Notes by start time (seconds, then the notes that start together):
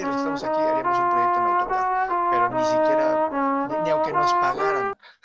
0.00 C#4
0.42 D#4
0.84 F4
1.68 F#4
2.09 F4
2.51 D#4
3.31 C#4
3.69 D#4
4.13 F4
4.58 G4